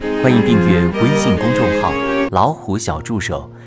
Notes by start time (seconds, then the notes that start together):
0.00 G#3 C4 D#4 G#4
0.25 G3
0.47 F3 F4
0.90 G3 A#3 A#4 D#5
1.36 G#3 D#4 G#4 C5
1.84 A#3 C#4 C#5
2.06 G4